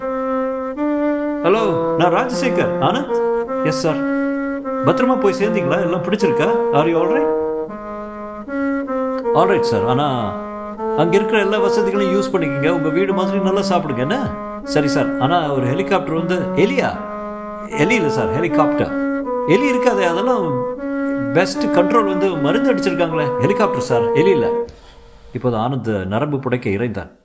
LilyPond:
\new Staff \with { instrumentName = "bassoon" } { \time 4/4 \tempo 4 = 78 c'4 d'4 e4 f4 | ais8 c'8 cis'4 c'4 f4 | ais4 dis4 gis4 cis'8 c'8 | ais4 gis4 a4 ais8 c'8 |
cis'4 g4 gis4 cis'4 | cis4 fis4 gis4 a4 | d'8 cis'8 b2 cis'4 | d'4 cis'4 b4 ais4 | }